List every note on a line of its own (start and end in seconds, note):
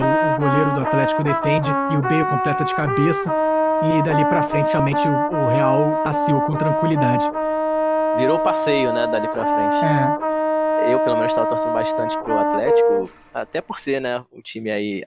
0.00 0.40 D#4
0.40 0.81 C#4
0.84 1.24 D#4
1.26 1.42 E4
1.42 1.62 D#4
1.63 2.03 C#4
2.03 2.84 F#4
2.86 3.27 G4
3.27 4.08 D#4
4.10 4.50 D4
4.50 4.90 D#4
4.92 5.31 D4
5.31 6.11 D#4
6.11 6.51 D4
6.53 6.94 D#4
6.94 7.33 D4
7.33 9.37 D#4
9.40 10.20 D4
10.20 12.24 D#4
12.27 12.63 D4
12.63 13.04 A#3